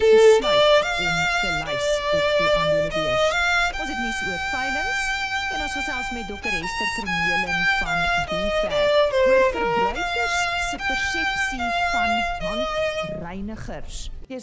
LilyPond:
\new Staff \with { instrumentName = "violin" } { \time 4/4 \tempo 4 = 145 a'4 d''4 f''2 | d''2. dis''4 | f''4 g''2.~ | g''2.~ g''8 gis''8 |
ais''4 gis''4 g''4 f''4 | dis''4 d''4 c''4 ais'4 | f''2 g''2 | f''2 dis''2 | }